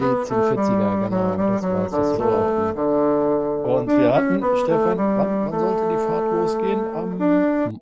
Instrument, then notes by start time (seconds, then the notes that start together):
bassoon
0.00 B3
0.29 A3
0.55 G3
1.09 F#3
1.36 G3
1.61 F#3
1.91 D3
2.19 A3
2.74 D3
3.86 D4
4.11 C#4
4.40 B3
4.68 A3
4.96 G3
5.50 A3
7.19 D4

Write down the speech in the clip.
W, 1040er, genau. Das war's, was wir So. brauchten. Und wir hatten, Stefan, wann, wann sollte die Fahrt losgehen? Am Hm.